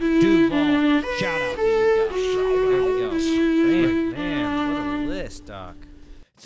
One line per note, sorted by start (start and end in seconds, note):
0.00 0.51 E4
0.51 1.02 D4
1.02 1.55 B4
1.57 2.09 A4
2.10 3.10 F#4
3.10 4.14 E4
4.15 5.19 D4